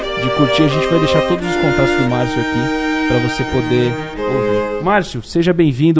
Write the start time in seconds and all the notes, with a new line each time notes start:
0.00 A#3 G4 D5
0.69 C4 C5 D#5
1.39 D4 F4 A#4 F5
2.08 D#4 G5
3.51 D#3
4.15 G#3 G#4 C5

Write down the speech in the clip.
de curtir. A gente vai deixar todos os contatos do Márcio aqui para você poder ouvir. Márcio, seja bem-vindo.